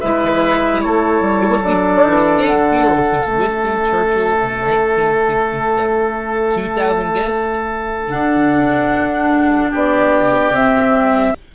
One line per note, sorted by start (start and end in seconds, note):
0.00 0.84 G#3
0.00 1.62 E4
0.00 0.81 B4
0.00 0.81 E5
0.81 1.20 A3
0.81 9.70 A4
0.81 1.62 C#5
1.20 1.60 G3
1.60 2.01 F#3
1.60 3.24 D4
1.60 2.44 D5
2.06 2.42 E3
2.42 3.23 D3
2.42 3.25 F#5
3.24 8.10 A3
3.24 8.08 C#4
3.24 8.09 E5
8.08 10.52 D4
8.08 9.73 D4
8.08 9.71 F#5
9.70 10.51 B3
9.70 11.32 G4
9.70 10.55 D5
10.51 11.32 C4
10.51 11.34 C4
10.51 11.34 E5